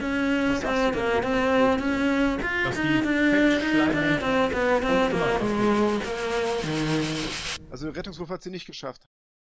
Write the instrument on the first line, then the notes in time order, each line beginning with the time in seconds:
cello
0.00 C#4
0.64 C4
0.93 A#3
1.22 C4
1.79 C#4
2.42 F4
2.75 D#4
3.04 D4
3.60 D#4
3.93 D4
4.20 C4
4.52 B3
4.82 C4
5.11 A#3
5.40 G#3
6.03 A#3
6.63 D#3